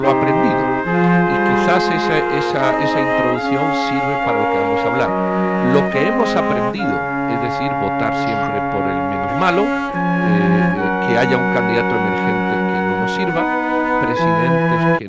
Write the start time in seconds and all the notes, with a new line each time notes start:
0.00 C3 D#4 G4 C5
0.83 F3 F4 G#4
1.28 G3
1.71 G#3
2.13 A#3
2.54 C4 D#4 D#5
3.34 C#4 F5
4.22 A#3 A#4
5.05 F#3 D#5
5.88 G#3 C4 G#4
6.74 C#3 C#4 F5
9.32 C#4
9.93 F3 G#5
10.75 F#3 A#4 F#5
13.31 B3 D#4 B4
14.15 E3 E4 G#5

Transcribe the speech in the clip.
lo aprendido. Y quizás esa, esa, esa introducción sirve para lo que vamos a hablar. Lo que hemos aprendido, es decir, votar siempre por el menos malo, eh, que haya un candidato emergente que no nos sirva, presidentes que